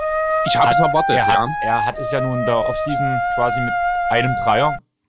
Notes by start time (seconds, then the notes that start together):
0.00 D#5
0.46 F5
0.95 G5
1.44 G#5
1.92 D#5
2.87 F5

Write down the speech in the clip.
Ich habe es erwartet, er ja. Hat, er hat es ja nun in der Offseason quasi mit einem Dreier